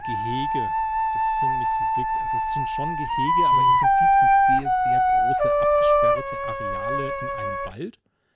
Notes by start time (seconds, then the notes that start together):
0.00 A5
3.07 A#5
3.25 B5
3.83 G5
4.63 F#5
5.39 D5
6.15 C#5